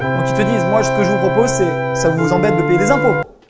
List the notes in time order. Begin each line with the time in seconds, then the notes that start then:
0.00 C3 E4 C5 G5
1.62 B4
2.16 D3 F4 A4 F5
2.74 B4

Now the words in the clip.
Donc ils te disent, moi ce que je vous propose, c'est ça vous embête de payer des impôts.